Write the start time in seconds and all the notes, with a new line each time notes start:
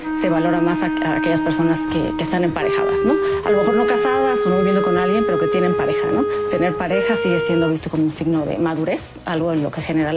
0.00 D#4
2.58 G4
3.42 G#4
6.89 A#4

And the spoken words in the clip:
se valora más a, aquellas personas que, están emparejadas, ¿no? A lo mejor no casadas o no viviendo con alguien, pero que tienen pareja, ¿no? Tener pareja sigue siendo visto como un signo de madurez, algo en lo que general